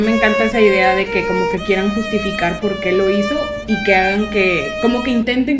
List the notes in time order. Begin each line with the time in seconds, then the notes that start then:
0.03 C#5
0.51 C5
1.04 A#4
1.57 D#5
2.61 D5
3.68 G5
4.18 D#5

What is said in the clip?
me encanta esa idea de que como que quieran justificar por qué lo hizo y que hagan que, como que intenten